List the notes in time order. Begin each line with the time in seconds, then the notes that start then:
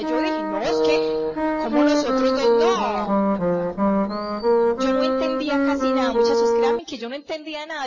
0.00 D#4
0.64 D#3
1.35 D#4
1.70 D4
2.06 C4
2.40 A#3
2.74 G#3
3.06 G3
3.38 F3
3.76 G3
4.08 G#3
4.41 A#3
4.76 C4
5.46 C#4
5.78 C4
6.12 A#3